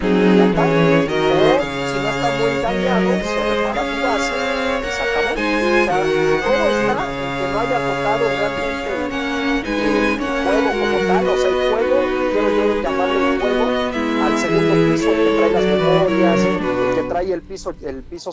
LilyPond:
<<
  \new Staff \with { instrumentName = "violin" } { \time 4/4 \tempo 4 = 112 gis'4 cis''4 dis''4 f''4~ | f''4 dis''2 f''4~ | f''4 fis''4 gis''4 fis''4~ | fis''4 f''2.~ |
f''4 fis''4 gis''4 fis''4~ | fis''4 dis''4 b'2 | cis''4 dis''4 e''2 | cis''4 d''4 cis''4 b'4 | }
  \new Staff \with { instrumentName = "violin" } { \time 4/4 dis'4 gis'4 ais'8 c''8 cis''4~ | cis''2 c''4 cis''4~ | cis''2 c''4 ais'4 | c''4 cis''2.~ |
cis''2 b'4 cis''8 b'8 | ais'4 b'4 fis'4 gis'4 | fis'2 e'4 gis'4 | a'4. b'8 ais'4 fis'4 | }
  \new Staff \with { instrumentName = "viola" } { \time 4/4 c'4 cis'4 fis'4 gis'4~ | gis'4 ais'4 gis'2~ | gis'4 ais'4 dis'8 f'8 fis'4 | gis'1~ |
gis'4 cis'4 dis'4 cis'4 | fis'2 dis'2 | cis'4 b2 e'4~ | e'4 fis'4 e'8 d'4. | }
  \new Staff \with { instrumentName = "cello" } { \time 4/4 fis4 e4 dis4 cis4~ | cis4 fis4 gis4 cis'4 | c'4 ais4 gis4 dis4 | gis4 cis2. |
cis'8 b8 ais4 gis4 ais4 | gis8 fis8 b2 gis4 | ais4 b4 gis4 e4 | a8 gis8 fis8 e8 fis4 b,4 | }
>>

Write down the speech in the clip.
y tan tan. O si no está muy dañado, se repara tu base y se acabó. O sea, todo está en que no haya tocado realmente el, juego como tal. O sea, el juego, quiero yo de llamarle el juego al segundo piso, el que trae las memorias, el que trae el piso, el piso